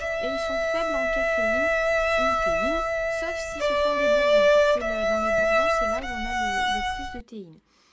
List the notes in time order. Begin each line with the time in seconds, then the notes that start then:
0.00 E5
3.59 D5
4.81 E5
6.02 F#5